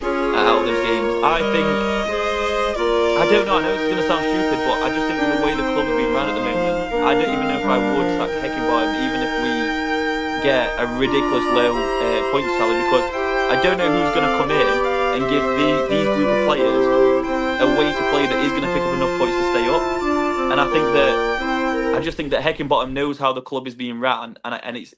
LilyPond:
<<
  \new Staff \with { instrumentName = "violin" } { \time 4/4 \tempo 4 = 87 cis''2 dis''2 | d''4 g''2.~ | g''4 f''2. | g''1 |
ais''2 a''4 g''4 | f''4 g''8 f''8 e''4 d''4 | c''4 g''2 a''4~ | a''2 g''2 | }
  \new Staff \with { instrumentName = "viola" } { \time 4/4 gis'4 ais'8 cis''4. c''4 | ais'1 | c''2 ais'2~ | ais'1 |
d''4 c''2. | d''2 c''4 b'4 | g'4 c''2.~ | c''4 d''2 c''8 ais'8 | }
  \new Staff \with { instrumentName = "clarinet" } { \time 4/4 f'2 ais'4 gis'4 | f'4 dis'2.~ | dis'2 d'8 c'8 d'4 | dis'1 |
f'4 g'4 f'4 g'4 | a'4 g'2~ g'8 f'8 | e'4. f'8 g'8 e'8 f'4~ | f'2. e'4 | }
  \new Staff \with { instrumentName = "bassoon" } { \time 4/4 cis'8 c'8 ais4 g4 gis4 | ais4 dis4 dis'4. d'8 | c'8 ais8 gis8 f8 ais8 gis8 g8 f8 | dis2. dis'4 |
d'4 e'4 f'4 e'4 | d'8 c'8 b4 c'4 g4 | c4 c'8 d'8 e'8 c'8 f4 | f'8 e'8 d'8 c'8 ais4 c'4 | }
>>